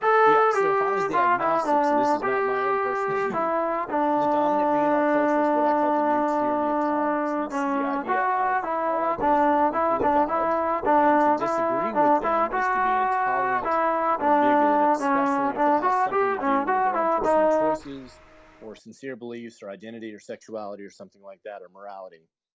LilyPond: \new Staff \with { instrumentName = "trombone" } { \time 4/4 \tempo 4 = 108 a'4 g'4 f'8 e'8 d'4 | g'2 e'4 d'4~ | d'1~ | d'4. cis'4 fis'4 e'8~ |
e'8 d'4 e'8 d'8 e'4 d'8~ | d'8 e'4 d'8 e'8 fis'4.~ | fis'8 e'4 d'4. cis'4 | d'8 fis'8 g'8 cis'8 fis'8 e'8 dis'4 | }